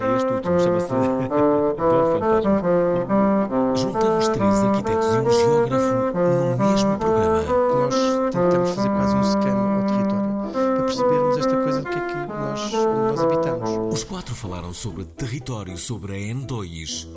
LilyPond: \new Staff \with { instrumentName = "bassoon" } { \time 4/4 \tempo 4 = 137 c'4 f4 c4 d4 | e4 a8 g8 f4 g4 | c4 a4 g4 a4 | ais4 c'4 f4 g4 |
a4 b4 c'4 f4 | g1 | c'4 b4 c'4 f'4 | gis4 a4 e4 a,4 | }